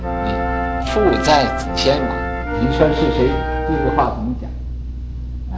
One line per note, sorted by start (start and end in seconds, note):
0.00 0.81 F3
0.00 2.42 C4
0.00 0.82 A4
0.00 0.84 F5
0.84 1.65 C3
0.84 1.65 G4
0.84 1.61 E5
1.61 2.46 F3
1.61 2.45 A4
1.61 3.23 F5
2.42 3.23 D4
2.42 4.05 A#4
2.49 3.27 A#3
3.25 4.05 D#3
3.25 3.66 D#4
3.25 4.05 G5
3.68 4.05 D4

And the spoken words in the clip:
你父在子先亡，你说是谁？这个话怎么讲？